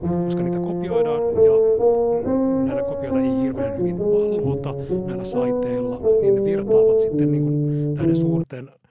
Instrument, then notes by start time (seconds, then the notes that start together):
tuba
0.02 F3
0.90 A#3
1.35 A3
1.79 A#3
2.25 C4
2.68 C#4
3.09 C4
3.56 C#4
3.77 F3
3.98 G#3
4.43 C#3
4.89 F#3
5.32 B3
6.02 A3
6.21 G3
6.67 A3
7.11 D3
8.00 E3